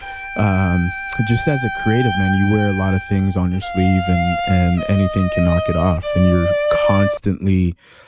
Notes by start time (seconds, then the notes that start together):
0.00 G5
3.61 F5
4.77 D#5
6.02 D5